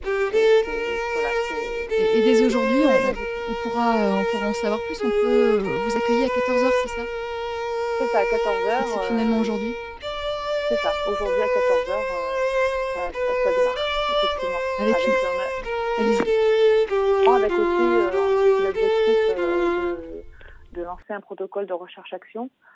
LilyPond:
\new Staff \with { instrumentName = "violin" } { \time 4/4 \tempo 4 = 96 g'8 a'8 ais'2 a'4 | c''4 ais'2. | gis'4 ais'4 b'4 ais'4~ | ais'1 |
d''2 b'4 c''4~ | c''4 b'4 d''4 c''4~ | c''4 ais'4 a'4 g'4 | f'4 g'4 a'4 f'4 | }